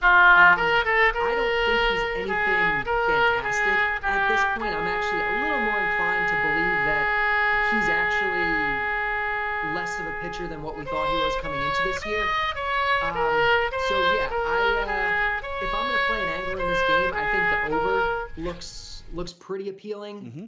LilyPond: \new Staff \with { instrumentName = "oboe" } { \time 4/4 \tempo 4 = 105 f'4 ais'8 a'8 ais'2 | gis'4 ais'4 gis'4 g'4 | gis'1~ | gis'1~ |
gis'2. c''4 | cis''4 dis''4 cis''4 ais'4 | c''4 ais'4 gis'4 cis''4~ | cis''4 c''4 gis'4 ais'4 | }